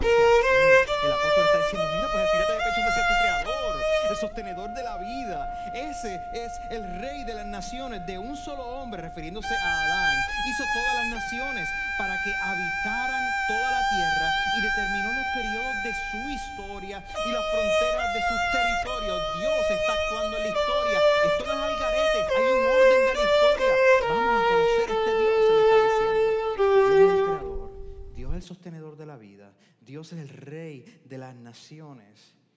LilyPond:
\new Staff \with { instrumentName = "violin" } { \time 4/4 \tempo 4 = 70 ais'8 c''8 d''4 dis''4 f''4 | dis''4 f''2.~ | f''2. g''4 | gis''4 g''2.~ |
g''1 | dis''4 f''4 dis''2 | d''4 dis''4 c''4 d''8 c''8 | ais'4 a'2 g'4 | }